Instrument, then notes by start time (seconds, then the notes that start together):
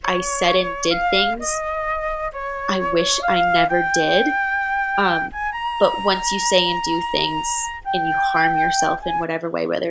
flute
0.03 C#5
0.90 F5
1.39 D#5
2.32 C#5
3.22 F5
3.68 G5
5.32 G#5
5.52 A#5
7.84 G5
9.00 G#5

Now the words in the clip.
I said and did things I wish I never did. Um, but once you say and do things and you harm yourself in whatever way, whether